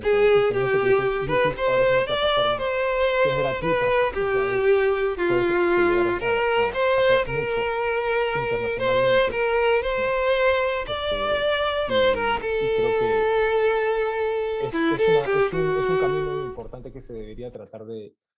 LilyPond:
\new Staff \with { instrumentName = "violin" } { \time 4/4 \tempo 4 = 116 gis'4 g'4. b'8 c''4 | d''4 c''2 b'4 | g'2 f'2 | ais'4 c''4 ais'2~ |
ais'4 c''4 ais'4 c''4~ | c''4 d''2 c''8 ais'8 | a'1~ | a'8 e'8 a'8 g'8 fis'2 | }